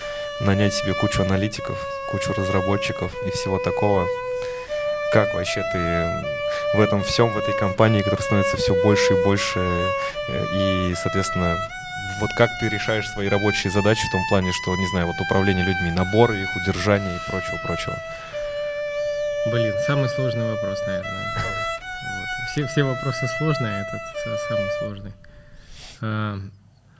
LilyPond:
\new Staff \with { instrumentName = "violin" } { \time 4/4 \tempo 4 = 77 d''2 cis''2 | b'2 d''4 e''4 | d''4 cis''4 d''8 cis''8 b'4 | cis''4 d''4 e''4 fis''4~ |
fis''4 g''8 a''4 b''8. g''8.~ | g''8 fis''4 e''2 d''8~ | d''2. e''4 | fis''4 e''2 d''4 | }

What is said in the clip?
нанять себе кучу аналитиков, кучу разработчиков и всего такого. Как вообще ты в этом всем, в этой компании, которая становится все больше и больше, э, и, соответственно, вот как ты решаешь свои рабочие задачи в том плане, что, не знаю, вот управление людьми, наборы их, удержание и прочего-прочего. Блин, самый сложный вопрос, наверное. Вот. Все, все вопросы сложные, этот са- самый сложный. А,